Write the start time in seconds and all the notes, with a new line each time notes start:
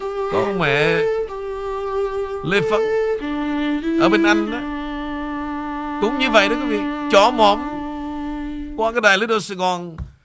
0.00 G4
0.63 A4
1.28 G4
2.55 A4
3.20 D4
3.82 E4
4.46 D4